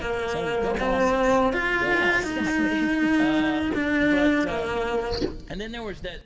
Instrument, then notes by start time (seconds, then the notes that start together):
cello
0.00 A#3
0.79 C4
1.53 F4
2.23 D#4
3.74 D4
4.47 A#3